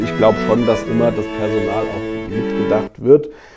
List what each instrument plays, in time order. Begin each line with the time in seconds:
0.00 cello E3, viola B3, violin G#4 E5
0.28 cello F#3, violin A4
0.57 cello G#3, viola E4, violin B4 D5
0.84 cello E3, violin G#4 C#5
1.13 cello A3, violin A4
1.72 cello A2
2.29 cello G3, viola C#4, violin E4 A4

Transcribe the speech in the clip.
Ich glaube schon, dass immer das Personal auch mitgedacht wird.